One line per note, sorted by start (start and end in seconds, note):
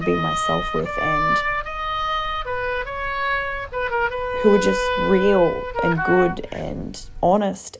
0.00 0.82 D#5
0.85 1.64 D5
1.64 2.45 D#5
2.45 2.85 B4
2.85 3.67 C#5
3.72 3.90 B4
3.90 4.10 A#4
4.10 5.74 B4
5.74 5.95 A#4
5.96 6.37 F#4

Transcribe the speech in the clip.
be myself with and who were just real and good and honest